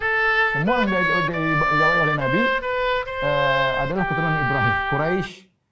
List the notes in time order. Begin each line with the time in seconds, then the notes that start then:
0.00 A4
0.66 B4
0.86 C#5
1.32 D5
2.19 C5
2.61 B4
3.06 C5
3.96 G4